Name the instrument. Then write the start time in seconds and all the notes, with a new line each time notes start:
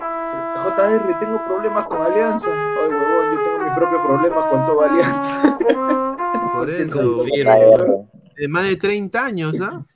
trombone
0.00 E4
1.93 D#4
2.42 G#4
2.90 A4
3.36 G#4
3.60 F#4
3.82 F4
4.30 D#4
4.77 C#4
5.60 A#3
5.72 C4
6.17 F4